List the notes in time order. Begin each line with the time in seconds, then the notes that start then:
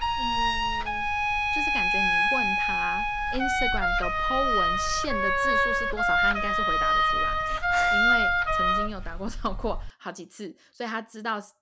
0.00 A#5
0.85 G#5
3.39 F#5
3.80 F5
4.01 D#5
5.08 C#5
5.96 F5
6.34 D#5
7.61 F5
8.46 D#5